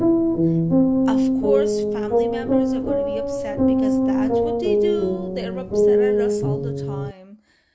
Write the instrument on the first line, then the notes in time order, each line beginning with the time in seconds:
tuba
0.00 E4
0.34 E3
0.70 C4
1.42 G#3
2.10 A#3
2.47 C4
2.86 C#4
3.57 C4
4.29 A#3
4.63 G#3
4.98 F#3
5.71 G#3
6.42 C#3